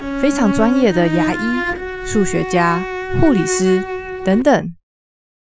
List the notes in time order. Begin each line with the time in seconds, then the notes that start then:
0.00 C#4
0.89 D#4
1.31 F4
1.76 F#4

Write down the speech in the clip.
非常专业的牙医、数学家、护理师等等。